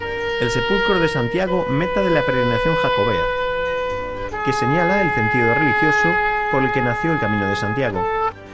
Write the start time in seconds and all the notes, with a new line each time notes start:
0.00 A#4
1.46 B4
4.31 G#4
7.94 A4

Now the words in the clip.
El sepulcro de Santiago, meta de la peregrinación jacobea. que señala el sentido religioso por el que nació el Camino de Santiago.